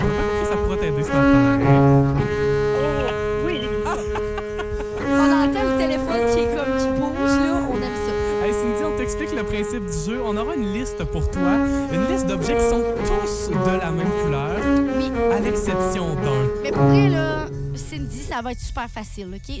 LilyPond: \new Staff \with { instrumentName = "double bass" } { \time 4/4 \tempo 4 = 111 gis2 cis'4 cis4 | gis1~ | gis4~ gis16 cis'4 c'4 ais8.~ | ais16 c'4 cis'4 gis4.~ gis16~ |
gis1~ | gis4 cis'4 c'4 ais4 | gis4 fis4 gis4 cis'8 c'8 | ais8 gis8 fis4 gis4 cis4 | }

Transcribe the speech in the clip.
toi? Peut-être que ça pourrait t'aider ce matin. hein? Oh, oui, j'ai tout ça. On entend le téléphone qui est comme qui bouge là, on aime ça. Hey Cindy, on t'explique le principe du jeu. On aura une liste pour toi, une liste d'objets qui sont tous de la même couleur, Oui, à l'exception d'un. mais pour vrai là, Cindy, ça va être super facile, OK?